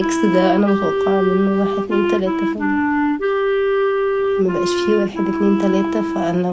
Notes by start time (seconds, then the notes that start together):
0.00 E4
0.64 G4
1.89 F4
2.23 E4
2.57 D4
3.19 G4
4.45 F4
5.14 E4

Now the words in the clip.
إكس ده أنا متوقعة منه واحد اتنين تلاتة فما ما بقاش فيه واحد اتنين تلاتة فأنا